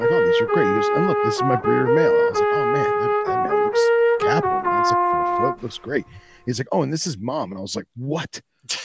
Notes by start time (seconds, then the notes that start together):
0.00 A#4
0.48 G#4
1.37 F#4
1.63 G#4
1.85 A#4
2.34 G#4
3.26 F#4
3.48 G#4
3.72 A#4
4.19 G#4
4.42 F#4
4.64 F4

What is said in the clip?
like, "Oh, these are great." He goes, "And look, this is my breeder male." I was like, "Oh man, that that male looks capital, man. It's like four Mm. foot, looks great." He's like, "Oh, and this is mom," and I was like, "What?